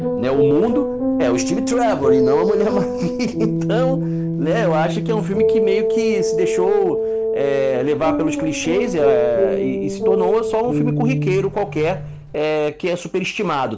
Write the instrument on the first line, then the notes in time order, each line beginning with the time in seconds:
tuba
0.00 B3
0.34 A3
0.69 B3
0.99 C4
2.02 A3
2.68 B3
3.32 E3
5.33 A3
8.03 D4
8.33 C#4
8.65 B3
9.00 A3
9.35 G3
10.00 A3
10.66 D3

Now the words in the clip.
né, o mundo é o Steve Trevor e não a Mulher Maravilha. Então, né, eu acho que é um filme que meio que se deixou é, levar pelos clichês é, e, e, se tornou só um filme corriqueiro qualquer, é, que é superestimado